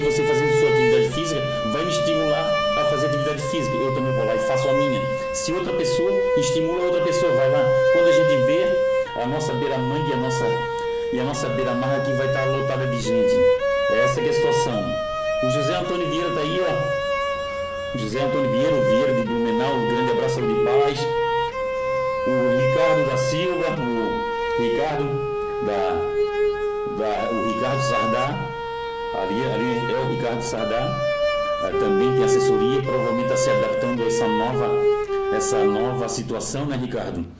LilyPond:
\new Staff \with { instrumentName = "violin" } { \time 4/4 \tempo 4 = 53 a'4 d''2 c''4~ | c''4 b'4 c''2 | ais'2 cis''4. b'8 | cis''8 ais'8 dis''4 cis''2 |
c''4 ais'4 gis'8 ais'8 c''4~ | c''4 ais'4 gis'2 | cis''4 ais'2 d''4 | g'4 c''4 ais'8 gis'8 g'4 | }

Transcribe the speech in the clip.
você fazendo sua atividade física, vai me estimular a fazer atividade física. Eu também vou lá e faço a minha. Se outra pessoa estimula outra pessoa, vai lá. Quando a gente vê a nossa beira-mangue a nossa, e a nossa beira-mar aqui vai estar lotada de gente. Essa é a situação. O José Antônio Vieira está aí, ó José Antônio Vieira, o Vieira de Blumenau, um grande abraço, saúde e paz. O Ricardo da Silva, o Ricardo da, da o Ricardo Sardá, ali, ali é o Ricardo Sardá, é, também tem assessoria, provavelmente está se adaptando a essa nova, essa nova situação, né, Ricardo?